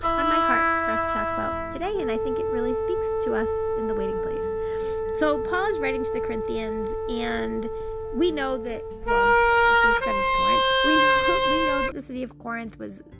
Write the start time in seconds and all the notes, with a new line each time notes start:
0.02 E4
1.92 A4
9.06 A#4
10.00 C5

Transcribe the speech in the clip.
on my heart for us to talk about today, and I think it really speaks to us in the waiting place. So, Paul is writing to the Corinthians, and we know that, well, if we've studied Corinth, we know we know that the city of Corinth was